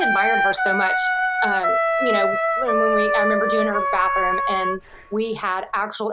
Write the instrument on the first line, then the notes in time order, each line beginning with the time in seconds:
trumpet
0.00 G5
0.56 F#5
1.62 E5
2.66 D5
3.73 C#5